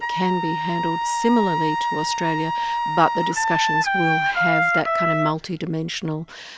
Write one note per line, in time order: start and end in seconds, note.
0.00 3.35 A#5
3.35 3.84 A5
3.84 4.34 G5
4.34 4.84 F5
4.84 5.34 E5